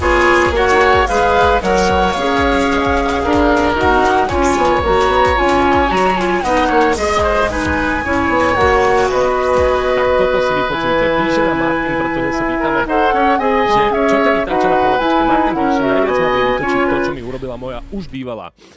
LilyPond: <<
  \new Staff \with { instrumentName = "flute" } { \time 4/4 \tempo 4 = 112 cis''4 fis''4 f''4 fis''4 | f''2. fis''4 | gis''4 ais''4 gis''4 ais''8 gis''8 | fis''4 dis''4 gis''2 |
fis''4 dis''2. | gis''1 | fis''4 gis''4 e''4 fis''4 | gis''4 fis''8 e''8 gis''2 | }
  \new Staff \with { instrumentName = "oboe" } { \time 4/4 gis'4 cis''4 b'4 cis''4~ | cis''2 ais'2 | cis''1 | dis''8 cis''8 dis''8 c''8 b'4 cis''4~ |
cis''4 b'2.~ | b'2.~ b'8 ais'8 | c''8 cis''8 dis''4 cis''4 b'4~ | b'4 ais'4 dis''4 cis''8 b'8 | }
  \new Staff \with { instrumentName = "clarinet" } { \time 4/4 f'4 fis'4 gis'4 ais'4 | gis'2. fis'4 | f'4 fis'4 f'4 fis'8 f'8 | dis'4 gis'4 dis'4 e'4 |
fis'1 | e'1 | a'4 gis'2 fis'4 | e'4. fis'4. f'4 | }
  \new Staff \with { instrumentName = "bassoon" } { \time 4/4 b4 ais4 gis4 fis4 | cis'2 d'4 dis'4 | cis'8 b8 ais8 b8 cis'4 fis4 | b8 ais8 gis2 cis'8 b8 |
ais4 b2. | e2. e'4 | dis'8 cis'8 c'8 gis8 cis'4 dis'4 | e'8 dis'8 cis'4 b4 cis'4 | }
>>